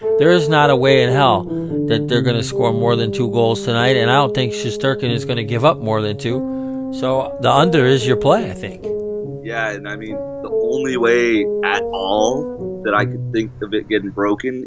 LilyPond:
\new Staff \with { instrumentName = "tuba" } { \time 4/4 \tempo 4 = 143 a4. ais8 a8 g8 f8 e8 | d4 c4 g2~ | g4 gis2. | cis2. c'4~ |
c'4 cis'4 ais4 gis4 | fis4 gis4 cis2 | cis'4 a4 fis4 gis4 | ais4 b4 fis4 b,4 | }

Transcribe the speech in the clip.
There is not a way in hell that they're going to score more than two goals tonight, and I don't think Shesterkin is going to give up more than two. So the under is your play, I think. Yeah, and I mean the only way at all that I could think of it getting broken